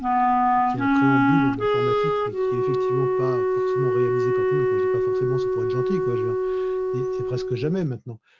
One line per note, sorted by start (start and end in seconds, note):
0.00 0.76 B3
0.76 1.55 C#4
1.57 2.30 G#4
2.30 7.83 F#4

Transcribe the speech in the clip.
qui est un préambule en informatique, mais qui est effectivement pas forcément réalisé par tout le monde. Quand je dis pas forcément, c'est pour être gentil, quoi. C'est presque jamais maintenant